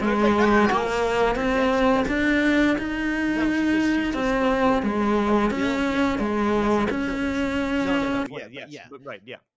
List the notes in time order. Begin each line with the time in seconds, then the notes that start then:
0.00 G#3
0.71 A#3
1.35 C4
2.08 D4
2.78 D#4
4.13 C4
4.82 G#3
5.50 C#4
6.18 G#3
6.90 C#4